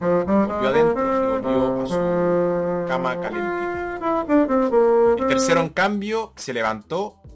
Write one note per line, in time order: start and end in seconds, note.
0.01 0.24 F3
0.26 0.47 G3
0.47 0.71 G#3
0.72 0.94 A#3
0.94 1.41 C4
1.41 1.88 C3
1.88 3.30 F3
3.31 4.00 F4
4.00 4.24 E4
4.28 4.47 D4
4.47 4.70 C4
4.70 5.17 A#3
5.17 5.64 C4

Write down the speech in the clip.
Volvió adentro y volvió a su cama calentita. El tercero, en cambio, se levantó,